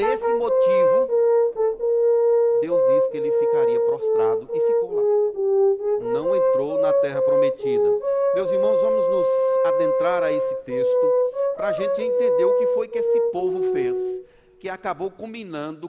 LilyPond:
\new Staff \with { instrumentName = "horn" } { \time 4/4 \tempo 4 = 135 a'8 ais'8 c''4. ais'4 a'8 | ais'2 c''4 ais'4~ | ais'4 a'4 ais'4 gis'4 | g'4 gis'8 ais'8 c''4 cis''4 |
c''4 gis'4 cis''4 c''4~ | c''1 | b'4. cis''8 dis''8 cis''8 b'4~ | b'4 ais'4 fis'2 | }